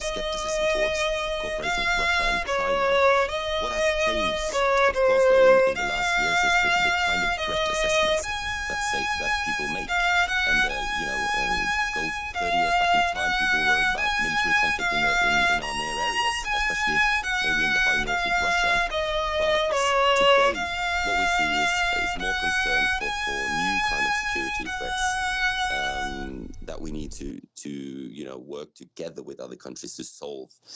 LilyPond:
\new Staff \with { instrumentName = "violin" } { \time 4/4 \tempo 4 = 73 dis''2 f''4 cis''4 | dis''4. cis''8 c''4 f''4~ | f''4 dis''4 gis''2 | f''8 fis''8 gis''2 f''4 |
fis''4 gis''4 f''4 ais''4 | gis''4 fis''4 f''4 dis''4 | cis''4 f''2 fis''4 | gis''2 fis''2 | }